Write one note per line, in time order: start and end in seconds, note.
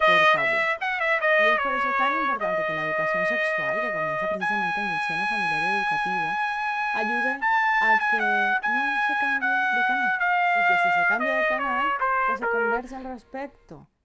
0.00 0.37 D#5
0.37 0.77 E5
0.80 1.00 F#5
1.00 1.20 E5
1.21 1.58 D#5
1.58 2.38 C#5
2.39 4.39 D#5
4.39 7.39 G#5
7.41 8.00 A5
8.00 8.19 G#5
8.19 8.59 F#5
8.62 9.41 G#5
9.41 10.19 F#5
10.19 11.19 F5
11.19 11.59 D#5
11.59 11.99 C#5
11.99 12.39 C5
12.42 12.82 A#4